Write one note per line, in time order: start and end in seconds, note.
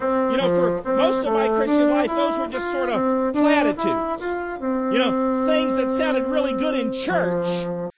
0.00 0.39 C4
0.39 0.81 F3
0.84 1.25 C4
1.25 1.65 A3
1.65 2.06 D4
2.06 2.48 E4
2.52 2.93 F4
2.93 3.33 C4
3.33 3.74 D4
3.77 4.18 E4
4.19 4.59 F4
4.59 7.09 C4
7.09 7.90 F3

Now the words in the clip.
You know, for most of my Christian life, those were just sort of platitudes. You know, things that sounded really good in church,